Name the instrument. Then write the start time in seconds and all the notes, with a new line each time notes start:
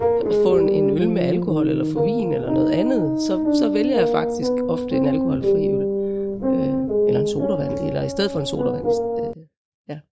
tuba
0.00 A#3
0.24 G#3
0.49 G3
0.97 F3
1.46 D#3
1.96 A#3
2.47 D#4
3.45 D4
3.92 A#3
4.41 B3
4.90 C4
5.41 G3
6.42 C4
6.88 G#3
7.39 C#4
8.58 B3
8.84 A#3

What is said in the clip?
at få en, en øl med alkohol, eller få vin, eller noget andet, så, så vælger jeg faktisk ofte en alkoholfri øl øh, eller en sodavand, eller i stedet for en sodavand. Øh,